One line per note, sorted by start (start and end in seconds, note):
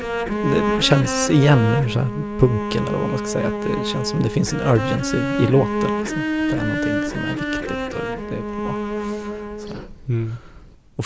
0.00 0.26 A#3
0.28 0.80 G#3
0.80 1.05 C#4
1.05 1.30 C4
1.30 1.83 A#3
1.83 4.46 G#3
4.50 4.76 A#3
4.76 4.99 C4
4.99 5.51 C#4
5.53 6.06 G#3
6.08 6.57 D#4
6.57 7.09 D4
7.14 7.37 D#4
7.37 7.63 D4
7.66 7.91 C4
7.91 8.17 A#3
8.17 9.75 G#3